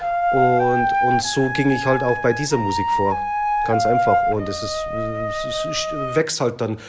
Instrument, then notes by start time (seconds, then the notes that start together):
flute
0.00 F5
0.59 G5
1.22 G#5
2.50 A#5
3.11 G#5
3.72 F5
4.36 D#5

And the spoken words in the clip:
und, und so ging ich halt auch bei dieser Musik vor. Ganz einfach. Und es, ist, es wächst halt dann.